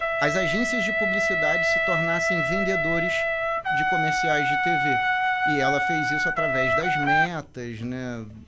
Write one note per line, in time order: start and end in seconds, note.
0.00 3.63 E5
3.64 6.36 F#5
6.36 6.81 E5
6.82 7.05 F#5
7.06 7.27 G5